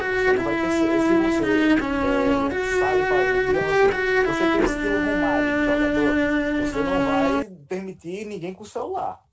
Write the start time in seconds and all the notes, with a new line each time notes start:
0.00 F#4
0.36 E4
1.42 D#4
1.80 C#4
2.50 F#4
3.54 G4
3.91 F#4
4.24 E4
4.65 D4
6.73 C#4